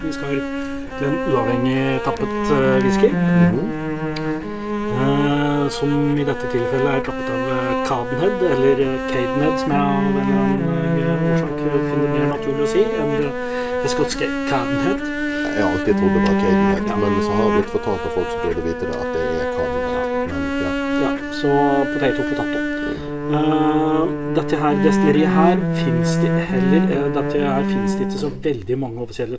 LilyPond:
\new Staff \with { instrumentName = "cello" } { \time 4/4 \tempo 4 = 68 cis'4 c'4 ais8 gis8 g8 f8 | dis4 gis4 ais4 b4 | c'4 b4 c'4 g4 | e4 d4 a4 b4 |
cis'4 d'4 g4 gis4 | ais4 b2 cis'4 | d'2 d2 | g8 fis8 e4 fis8 d8 g4 | }